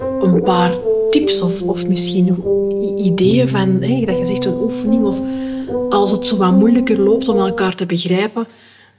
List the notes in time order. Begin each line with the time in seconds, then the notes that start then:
0.00 C4
0.42 B3
0.82 A3
1.21 G3
1.59 F3
2.44 G3
3.22 C3
4.08 B3
4.85 C4
5.69 B3
6.50 C4
7.29 A#3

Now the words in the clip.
een paar tips of, of misschien ideeën van dat je zegt een oefening of als het zo wat moeilijker loopt om elkaar te begrijpen